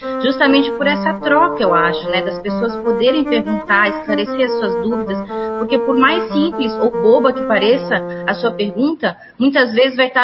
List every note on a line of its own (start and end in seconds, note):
0.01 0.42 C4
0.42 0.80 A#3
0.80 1.19 G3
1.19 1.60 D3
1.61 2.01 D#3
2.01 2.42 F3
2.46 2.66 G3
2.67 2.83 A3
2.83 3.03 A#3
3.05 3.24 C4
3.24 3.44 D4
3.44 3.64 D#4
3.67 3.85 F4
3.85 4.05 D#4
4.06 4.25 D4
4.25 4.45 C4
4.45 4.85 A#3
4.90 5.05 A3
5.05 5.25 G3
5.28 5.67 A3
5.67 6.05 A#3
6.05 6.25 A3
6.29 6.49 G3
6.50 6.90 A3
6.90 7.31 A#3
7.32 7.70 C4
7.70 8.91 F3